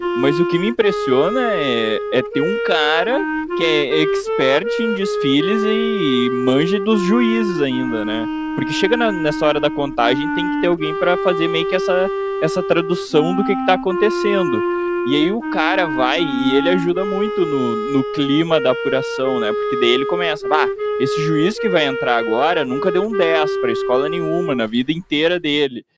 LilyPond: \new Staff \with { instrumentName = "clarinet" } { \time 4/4 \tempo 4 = 78 f'4 gis'2 ais'4 | dis'8 f'8 g'8 a'8 ais'8 gis'8 g'4~ | g'4 f'4 dis'2~ | dis'4 d'4 g'2~ |
g'4 c'4 f'2 | dis'4 cis'4 gis'2 | ais'4 gis'4. g'8 gis'4 | ais'4. gis'8 g'2 | }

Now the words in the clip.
Mas o que me impressiona é, é ter um cara que é expert em desfiles e manja dos juízes ainda, né? Porque chega na, nessa hora da contagem, tem que ter alguém para fazer meio que essa, essa tradução do que, está acontecendo. E aí o cara vai e ele ajuda muito no, no clima da apuração, né? Porque daí ele começa, bah, esse juiz que vai entrar agora nunca deu um 10 para escola nenhuma na vida inteira dele.